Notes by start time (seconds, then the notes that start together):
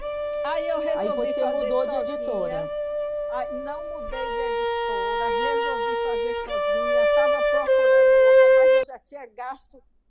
0.00 D5
4.11 A#4
6.49 D5
7.66 C5